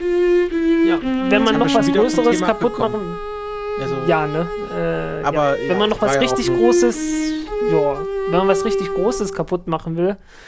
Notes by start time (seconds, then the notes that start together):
0.00 F4
0.50 E4
1.02 C4
1.47 C#4
1.98 D#4
2.48 G#4
5.43 A#4
5.97 G#4
6.20 G4
6.43 F4
6.93 D#4
7.46 G#4
7.94 G4